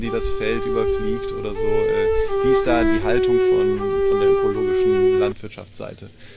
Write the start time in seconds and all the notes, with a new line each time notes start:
0.04 G4
1.55 A4
2.28 G4
2.66 E4
3.01 F#4
3.78 G4
4.54 F#4